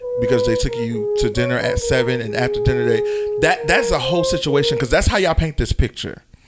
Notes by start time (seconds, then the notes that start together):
0.00 B4
0.67 A#4
0.91 G#4
1.34 C#5
1.59 B4
1.79 A#4
2.23 G#4
3.56 A#4
4.00 C5
4.46 A#4